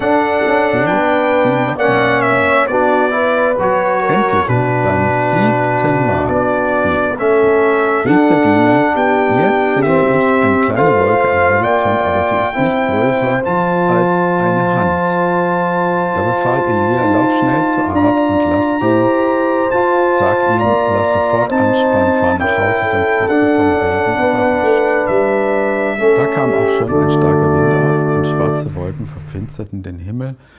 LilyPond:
<<
  \new Staff \with { instrumentName = "trumpet" } { \time 4/4 \tempo 4 = 67 fis''4 g''4 fis''8 e''8 d''4 | cis''4 b'2 d''4 | e''4 fis''4 g''4 e''4 | f''4 g''2 a''4~ |
a''1 | ais''2 a''4 ais''4 | a''4 g''4 fis''2 | e''2 d''2 | }
  \new Staff \with { instrumentName = "horn" } { \time 4/4 a'4 b'4 d''8 cis''8 fis'8 b'8~ | b'8 ais'8 fis'2. | a'2 g'2 | c''4 d''4 c''2~ |
c''1 | d''4 c''2 d''4 | c''4 ais'8 a'4. b'4~ | b'4 a'8 g'8 fis'2 | }
  \new Staff \with { instrumentName = "trombone" } { \time 4/4 d'2 cis'4 d'8 e'8 | fis'4 d'2. | cis'4 d'2 c'4 | f'2 e'4 f'4~ |
f'1~ | f'4 g'4 f'2 | dis'4 e'4 d'2~ | d'4 cis'4 a2 | }
  \new Staff \with { instrumentName = "tuba" } { \time 4/4 d'8 cis'8 b4 ais4 b4 | fis4 b,2 b4 | a4 d'4 b4 c'4 | a4 ais4 c'4 f4~ |
f2 f'4 dis'4 | d'4 e'4 f'4 ais4 | c'4 cis'4 d'8 cis'8 b8 a8 | g4 a4 d2 | }
>>